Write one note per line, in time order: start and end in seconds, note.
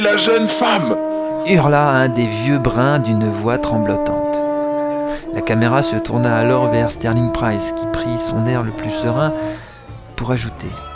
0.00 1.74 D#4
1.75 3.46 E4
3.46 5.20 D4
5.23 6.07 E4
6.07 6.94 D4
6.95 8.69 E4
8.71 9.58 D#4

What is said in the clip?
la jeune femme hurla un des vieux brins d'une voix tremblotante. La caméra se tourna alors vers Sterling Price, qui prit son air le plus serein pour ajouter